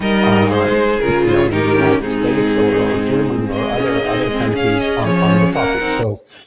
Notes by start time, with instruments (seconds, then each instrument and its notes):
0.00 cello G3, viola D#4, violin A#4 D#5
0.49 cello G#3, violin G#4 C5
0.99 cello C#3, viola F4, violin A#4
1.27 violin C5
1.36 violin C#5
1.51 cello D#3, viola D#4, violin G4 A#4
1.76 viola C#4
1.99 cello G#2, viola C4, violin D#4 G#4
3.50 cello G#3, violin G#4 D#5
3.76 cello A#3, viola C#4
4.04 cello C4, viola D#4
4.26 cello G#3, viola C4
4.52 viola C#4, cello C#4, violin F5
4.79 violin D#5
5.03 cello F3, violin C#5
5.53 cello A#3, violin A#4 F#5
5.80 cello C4, viola D#4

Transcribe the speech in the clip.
uh, you know, in the United States or, or Germany or other other countries on, on the topic. So